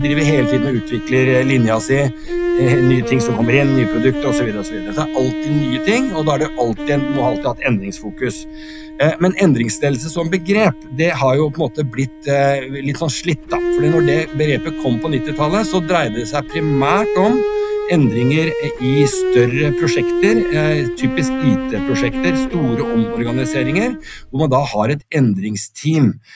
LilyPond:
\new Staff \with { instrumentName = "viola" } { \time 4/4 \tempo 4 = 80 d'4 dis'2 f'4 | ais8 dis'4 d'8 dis'2~ | dis'4 d'4 dis'2~ | dis'1~ |
dis'2 f'4 dis'4~ | dis'2 gis'2 | ais'4 gis'8 fis'8 f'2 | c'4 cis'8 c'8 ais4 dis'4 | }